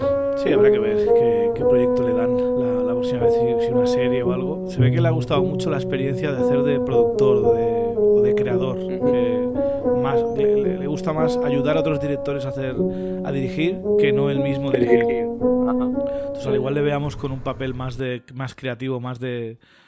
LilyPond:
\new Staff \with { instrumentName = "tuba" } { \time 4/4 \tempo 4 = 113 cis'4 gis4 ais4 b4~ | b2 ais4 b4 | fis4 b,4 fis2 | b4 ais8 gis8 ais4 gis4 |
fis4 b4 cis'8 b8 ais8 gis8 | fis4 b4 cis'2 | fis2 gis4 cis'4 | ais4 b4 cis'4 gis4 | }